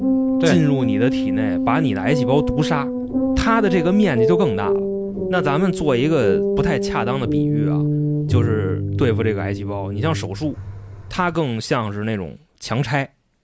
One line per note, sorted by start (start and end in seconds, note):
0.00 2.05 C4
2.05 3.08 B3
3.13 3.64 C4
3.64 4.14 B3
4.14 4.63 A3
4.63 5.14 G3
5.17 6.19 F#3
6.19 7.22 G3
7.25 8.28 D3
8.29 10.35 G2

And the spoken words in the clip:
进入你的体内，把你的癌细胞毒杀，它的这个面积就更大了。那咱们做一个不太恰当的比喻啊，就是对付这个癌细胞，你像手术，它更像是那种强拆，